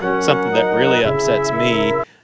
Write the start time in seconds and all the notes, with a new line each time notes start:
0.00 F#3 C#4 A#4 F#5
0.52 D#4
1.01 C#3 E4 G#4 E5
1.53 A#4